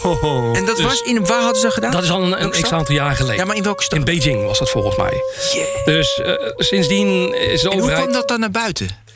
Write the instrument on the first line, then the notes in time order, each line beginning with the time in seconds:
horn
0.00 A#4
1.19 C5
1.76 C#5
4.17 C5
5.35 C#5
6.55 B4
7.73 C#5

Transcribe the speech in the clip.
En dat Dus- was in waar hadden ze dat gedaan? Dat is al een, een x aantal jaar geleden. Ja, maar in welke stad? In Beijing was dat volgens mij. Dus eh, sindsdien is de En hoe overheid. kwam dat dan naar buiten?